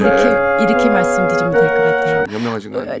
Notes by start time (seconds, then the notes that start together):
0.00 C#4 G#4 C#5 F5
0.73 B3
1.52 A#3 A#4 F#5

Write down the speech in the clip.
이렇게 이렇게 말씀드리면 될 것 같아요. 참 현명하신 아니에요?